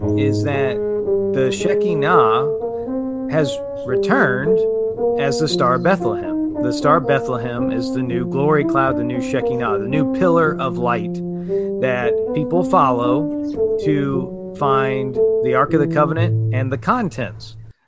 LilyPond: \new Staff \with { instrumentName = "tuba" } { \time 4/4 \tempo 4 = 115 gis,4 gis4 g4 gis4 | a4 ais8 c'4 cis'4 g8~ | g8 a4 ais4 f4 f'8 | dis'8 d'8 c'8 ais4 c'4 f8~ |
f8 e'8 d'8 c'8 ais8 g8 c'4 | f2 g4 a8 b8 | c'4 d'4 a8 g8 fis4 | gis4 a4 e4 a,4 | }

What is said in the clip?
is that the Shekinah has returned as the star Bethlehem. The star Bethlehem is the new glory cloud, the new Shekinah, the new pillar of light that people follow to find the Ark of the Covenant and the contents